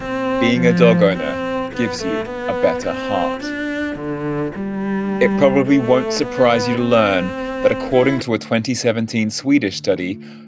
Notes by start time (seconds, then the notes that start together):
0.00 C4
0.54 F3
1.14 C4
1.73 B3
1.98 A3
2.25 B3
2.84 C4
3.40 D4
3.95 D3
4.55 G3
5.65 A3
6.22 B3
6.78 C4
7.92 E4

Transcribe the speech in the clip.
being a dog owner gives you a better heart. It probably won't surprise you to learn that according to a 2017 Swedish study,